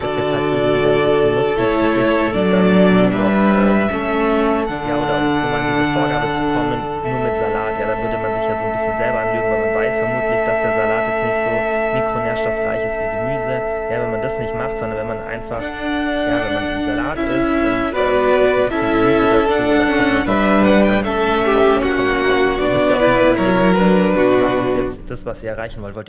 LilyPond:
<<
  \new Staff \with { instrumentName = "violin" } { \time 4/4 \tempo 4 = 77 d''2 cis''4 d''4 | e''2 fis''2~ | fis''4 e''2.~ | e''1~ |
e''1 | fis''2 e''4 d''4 | e''4 fis''4 e''8 fis''16 g''16 e''4 | fis''4 d''4 cis''8 b'4. | }
  \new Staff \with { instrumentName = "violin" } { \time 4/4 a'1 | b'4 a'2.~ | a'1~ | a'1~ |
a'1~ | a'2. b'4 | a'2 b'4 a'8 g'8 | fis'4. b'8 ais'4 fis'4 | }
  \new Staff \with { instrumentName = "viola" } { \time 4/4 fis'2 e'4 d'4~ | d'4 cis'4 d'2~ | d'4 cis'2.~ | cis'1~ |
cis'1 | d'2 e'4 fis'4 | e'4 d'8 cis'8 d'4 cis'4~ | cis'4 d'8 e'4 d'4. | }
  \new Staff \with { instrumentName = "cello" } { \time 4/4 d2 a4 fis4 | g4 a4 d2~ | d4 a2.~ | a1~ |
a1 | d'2 cis'4 b4 | cis'4 d'4 g4 a4 | ais4 b4 fis4 b,4 | }
>>